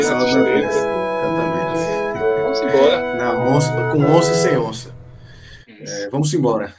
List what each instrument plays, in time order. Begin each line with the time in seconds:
0.00 tuba B3, trombone D#4, horn B4, trumpet F#5
0.31 tuba A3
0.61 tuba G#3, trombone E4, trumpet G#5
0.91 tuba F#3
1.27 tuba E3
1.54 tuba F#3
1.71 tuba E3
1.84 tuba G#3
2.14 tuba A3, horn C#5, trumpet F#5
2.77 tuba B3, horn B4
3.37 tuba B2, trombone D#4
3.70 horn A4
3.97 tuba E3, trombone B3, horn G#4, trumpet E5